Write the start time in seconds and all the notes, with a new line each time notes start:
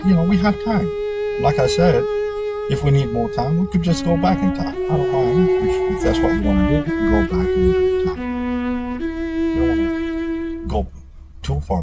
0.00 G#4
3.88 C#4
4.73 F#4
6.00 E4
6.42 D4
6.86 E4
7.29 F#4
8.15 B3
9.00 E4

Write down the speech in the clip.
you know, we have time. Like I said, if we need more time, we could just go back in time. I don't mind if, if that's what you want to do. We can go back a little bit in time. We don't want to go too far